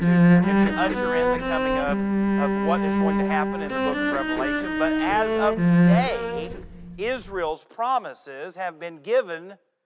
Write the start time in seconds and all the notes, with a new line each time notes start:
0.00 F3
0.43 G3
0.69 D#4
0.93 B3
1.40 C4
1.87 G3
3.70 C4
3.93 D4
4.17 D#4
4.40 D4
4.63 D#4
5.13 A3
5.57 F3
6.03 A#3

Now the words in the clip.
to, and to usher in the coming of of what is going to happen in the book of Revelation. But as of today, Israel's promises have been given